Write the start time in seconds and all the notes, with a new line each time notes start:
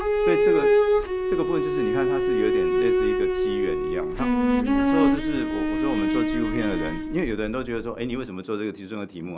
0.00 G#4
1.05 F#4
4.18 B3
4.66 C#4
5.17 D#4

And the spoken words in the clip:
所以这个这个部分就是你看，它是有点类似一个机缘一样。它有时候就是我我说我们做纪录片的人，因为有的人都觉得说，哎，你为什么做这个提出这个题目？